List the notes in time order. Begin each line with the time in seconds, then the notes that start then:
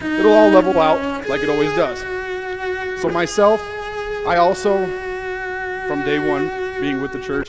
0.00 D#4
0.61 C#4
1.23 G#4
1.83 F#4
3.10 G#4
4.32 F#4